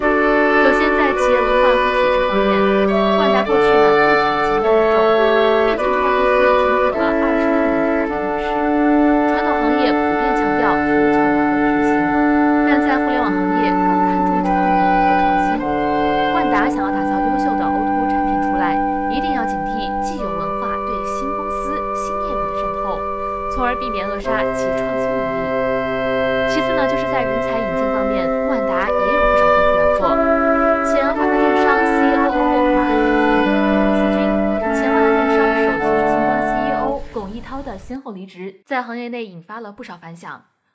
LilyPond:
<<
  \new Staff \with { instrumentName = "flute" } { \time 4/4 \tempo 4 = 52 d''2~ d''8 e''8 fis''4 | e''4 d''4 e''4 fis''4~ | fis''2.~ fis''8 a''8~ | a''8 g''4 fis''4 g''4.~ |
g''4. d''2~ d''8~ | d''4 e''2.~ | e''4 d''4 e''4 fis''4~ | fis''4 e''2 fis''4 | }
  \new Staff \with { instrumentName = "oboe" } { \time 4/4 a'4 b'4. cis''8 d''4 | cis''4 b'4 a'2~ | a'1~ | a'8 b'4 c''4 b'4.~ |
b'1~ | b'4 c''2.~ | c''4 d''4 e'4 a'4 | b'2 a'2 | }
  \new Staff \with { instrumentName = "clarinet" } { \time 4/4 fis'2 g'4 a'4~ | a'8 g'8 fis'4 e'4 d'4~ | d'1~ | d'1~ |
d'4. g'2~ g'8~ | g'1~ | g'2. fis'8 e'8 | d'2 cis'4 a4 | }
  \new Staff \with { instrumentName = "bassoon" } { \time 4/4 d'4 b4 g4 d4 | a4 b4 cis'4 d'4~ | d'4 d4. d'4 fis8~ | fis4. d4 g4.~ |
g1~ | g4 c2. | c'4 b4 cis'4 d'8 cis'8 | b8 a8 g4 a4 d4 | }
>>